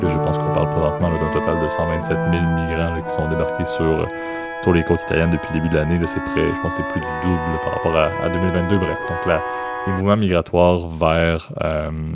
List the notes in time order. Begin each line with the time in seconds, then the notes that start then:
0.00 D3 F#4 A4 D5
0.99 A3 E4 C#5 A5
1.50 C5
2.00 E3 B4 G5
3.01 B3 D#4 F#5
4.00 E4 G#5
4.99 D#4
5.98 C#4 C#5 A5
7.00 D#4 F#4 B4
7.97 E4 G#5
9.01 D#4 F#4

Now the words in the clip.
Je pense qu'on parle présentement d'un total de 127 000 migrants qui sont débarqués sur, sur les côtes italiennes depuis le début de l'année. C'est près, je pense que c'est plus du double par rapport à, 2022. Bref, donc la, les mouvements migratoires vers, euh,